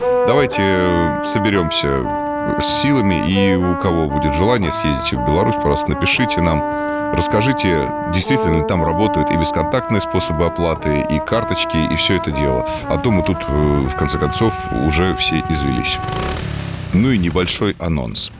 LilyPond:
\new Staff \with { instrumentName = "trombone" } { \time 4/4 \tempo 4 = 117 b4 d'2 e'4 | d'2~ d'8 b8 cis'4 | d'4 e'4 d'4. cis'8 | d'1 |
a4 d'2 e'4~ | e'4 dis'4 e'2 | dis'4 cis'8 dis'8 e'4 fis'4~ | fis'1 | }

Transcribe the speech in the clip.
Давайте э, соберемся с силами, и у кого будет желание съездить в Беларусь, пожалуйста, напишите нам, Расскажите, действительно ли там работают и бесконтактные способы оплаты, и карточки, и все это дело. А то мы тут, в конце концов, уже все извелись. Ну и небольшой анонс.